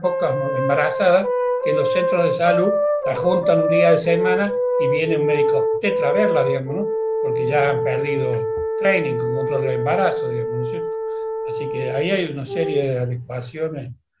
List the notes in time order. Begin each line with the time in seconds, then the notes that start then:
0.01 C5
1.22 B4
1.60 C5
2.43 D5
3.02 C5
3.13 B4
3.23 C5
3.42 D5
4.04 A4
4.46 B4
5.02 A4
5.82 B4
6.65 A4
12.47 G4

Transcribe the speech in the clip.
pocas embarazadas que en los centros de salud la juntan un día de semana y viene un médico tetra a verla, digamos, ¿no? Porque ya han perdido training con control del embarazo, digamos, ¿no es cierto? Así que ahí hay una serie de adecuaciones.